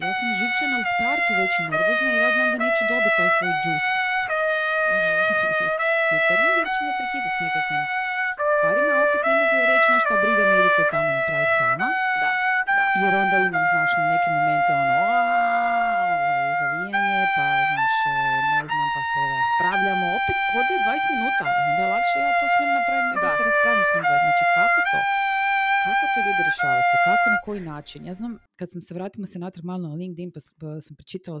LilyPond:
\new Staff \with { instrumentName = "trumpet" } { \time 4/4 \tempo 4 = 70 fis''4 f''4 dis''4 e''4 | fis''4 dis''4.~ dis''16 e''4 fis''16~ | fis''4.~ fis''16 d''4 e''4 d''16~ | d''8. e''4 fis''4 g''4 f''16~ |
f''2.~ f''8. g''16~ | g''8. a''4 ais''4~ ais''16 g''4~ | g''4 f''2 d''4 | f''4 g''2 f''4 | }